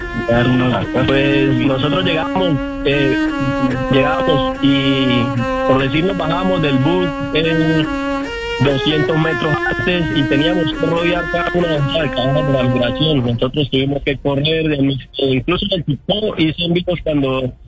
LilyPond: \new Staff \with { instrumentName = "cello" } { \time 4/4 \tempo 4 = 145 f'2 dis'2 | cis'2. dis'4 | cis'4 c'2 cis'4~ | cis'4 c'4 cis'2~ |
cis'2 dis'4 cis'4 | ais'4 gis'8 fis'8 f'2 | dis'2 cis'8 dis'8 f'4 | dis'8 cis'8 c'2. | }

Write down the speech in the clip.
Pues nosotros llegamos, eh, llegamos y por decirnos bajamos del bus eh, 200 metros antes y teníamos que rodear cada una de las alcabalas de la migración. Nosotros tuvimos que correr, eh, incluso el tipo hice envíos cuando